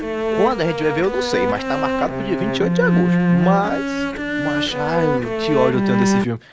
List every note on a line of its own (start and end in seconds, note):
0.00 0.51 A3
0.51 1.04 A#3
1.04 1.56 B3
1.56 2.08 C4
2.08 2.59 C3
2.59 3.63 F3
3.63 4.15 C#4
4.17 4.69 D4
4.69 5.22 B3
5.23 5.73 A3
5.73 6.24 G3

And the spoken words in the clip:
Quando a gente vai ver, eu não sei, mas tá marcado pro dia 28 de agosto. Mas. Mas, ai, que ódio eu tenho desse filme.